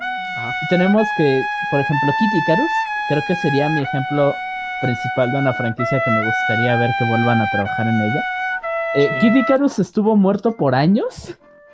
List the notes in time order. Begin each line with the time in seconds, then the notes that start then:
0.00 F#5
0.97 G#5
1.91 A5
2.85 G#5
3.83 F#5
5.78 E5
6.22 F#5
6.68 G5
7.65 F#5
8.62 E5